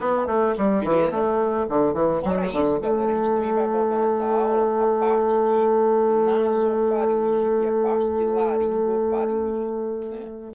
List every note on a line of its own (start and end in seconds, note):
0.00 0.27 B3
0.27 0.54 A3
0.57 0.84 G3
0.84 1.10 E3
1.10 1.66 A3
1.69 1.93 D3
1.93 2.21 E3
2.24 2.52 F#3
2.52 2.80 D3
2.80 10.53 A3